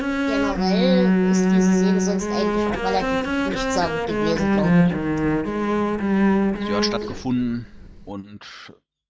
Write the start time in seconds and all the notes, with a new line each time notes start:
0.00 C#4
0.56 F#3
2.19 G#3
2.74 A#3
3.00 C4
3.25 C#4
3.54 C4
3.83 A#3
4.08 G#3
4.38 G3
4.63 F3
4.93 D#3
5.44 G#3
5.99 G3
6.54 G#3